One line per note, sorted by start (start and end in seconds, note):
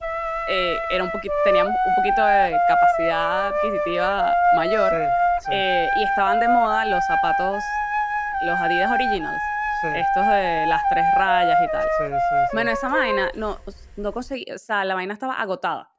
0.00 1.25 E5
1.26 1.65 D5
1.65 2.06 F#5
2.06 2.48 G5
2.51 2.92 F5
2.92 3.11 E5
3.11 4.15 D5
4.16 4.58 F5
4.58 4.97 E5
4.97 5.39 F5
5.44 6.25 G5
6.25 6.66 F5
6.67 7.50 G5
7.50 8.33 G#5
8.33 9.16 G5
9.19 9.99 G#5
9.99 10.41 G5
10.41 10.83 G#5
10.83 11.25 G5
11.26 11.66 F5
11.66 12.08 D#5
12.10 12.48 F5
12.48 12.90 C#5
12.92 13.33 C5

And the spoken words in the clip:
eh, era un poquito, teníamos un poquito de capacidad adquisitiva mayor eh, y estaban de moda los zapatos, los Adidas Originals. Estos de las tres rayas y tal. Sí, sí, bueno, esa vaina no, no conseguí, o sea, la vaina estaba agotada,